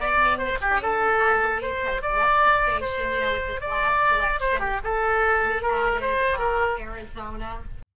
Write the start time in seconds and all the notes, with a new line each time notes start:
0.00 D5
0.38 C5
0.61 G4
0.82 A4
1.61 C5
2.02 D5
2.80 C5
3.60 D5
4.40 C5
4.59 G4
4.84 A4
5.62 A#4
6.01 C5
6.38 A#4